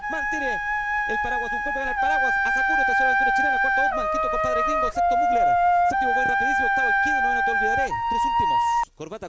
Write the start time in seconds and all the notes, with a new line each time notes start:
0.00 G#5
1.97 G5
3.91 D#5
4.94 F5
5.91 G5
7.89 A#5